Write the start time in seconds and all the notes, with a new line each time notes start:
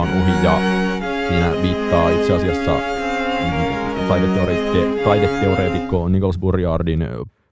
0.00 F#3 C#4 A#4 F#5
1.00 C#4 G#4 F5
1.49 G#3 C4 D#5
2.47 C#4 F5
2.99 C4
3.49 A#3 A#4
3.72 G#3
3.94 F#3 D#5
4.48 G#3 C4 G#4
4.96 C#3 C#4 F5
5.48 C4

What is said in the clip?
on ohi ja siinä viittaa itse asiassa taideteoreetikko, taideteoreetikko Nicholas Burjardin